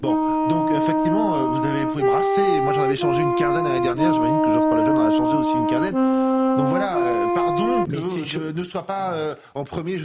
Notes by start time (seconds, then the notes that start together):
0.00 D#4
1.96 G4
2.95 F4
3.93 D#4
5.89 C4
6.89 F4